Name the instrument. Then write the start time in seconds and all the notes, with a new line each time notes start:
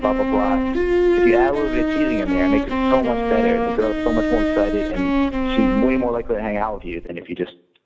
viola
0.00 C4
0.75 F4
1.54 D#4
2.26 C#4
2.69 C4
3.03 A#3
3.80 D#4
4.94 C#4
5.31 C4